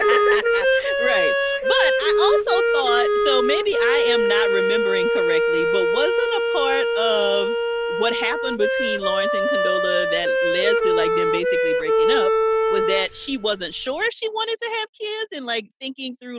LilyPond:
\new Staff \with { instrumentName = "clarinet" } { \time 4/4 \tempo 4 = 147 gis'4 ais'8 c''8 cis''2 | c''4 gis'4 ais'4 gis'4~ | gis'4 ais'2.~ | ais'1~ |
ais'1~ | ais'4 c''4 d''2~ | d''4 c''4 ais'8 a'4. | b'4 a'2. | }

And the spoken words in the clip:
right. But I also thought so maybe I am not remembering correctly, but wasn't a part of what happened between Lawrence and Condola that led to like them basically breaking up was that she wasn't sure if she wanted to have kids and like thinking through